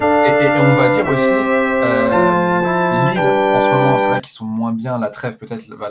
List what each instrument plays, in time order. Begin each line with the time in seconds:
0.00 trombone D4, tuba D4, horn A4, trumpet F5
0.54 horn B4
1.03 tuba C4, trombone G4, horn C5, trumpet E5
2.09 tuba F3, trombone F4, trumpet A5
2.63 trombone E4
3.15 tuba G3, trombone D4, horn B4, trumpet G5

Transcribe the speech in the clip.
Et, et- et on va dire aussi, euh, Lille, en ce moment, c'est vrai qu'ils sont moins bien, la trêve peut-être va